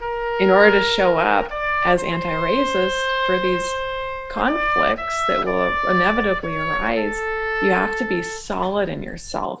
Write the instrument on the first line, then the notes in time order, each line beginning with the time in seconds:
oboe
0.00 A#4
1.50 D5
1.96 C5
4.46 D5
4.97 E5
5.45 D5
6.42 C#5
6.95 A4